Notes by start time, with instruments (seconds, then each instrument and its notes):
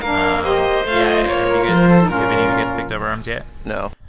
0.00 cello A#3, saxophone D4, oboe A#4, violin F5
0.42 saxophone G4, oboe C5, violin D#5
0.84 cello A3, saxophone F4, violin F5
1.05 violin D#5
1.27 cello A#3, violin C#5
1.48 oboe A#4
1.68 cello F3, violin C5
1.89 oboe A4
2.02 cello A#2, saxophone D#4, violin A#4
2.09 saxophone C#4, oboe F4